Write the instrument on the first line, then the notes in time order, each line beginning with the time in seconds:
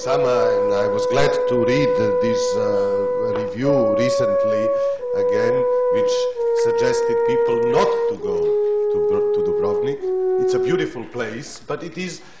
horn
0.00 B4
3.62 C#5
4.99 B4
6.35 A#4
8.19 G#4
9.99 F#4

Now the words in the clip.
summer, and I was glad to read this uh, review recently again, which suggested people not to go to, to Dubrovnik. It's a beautiful place, but it is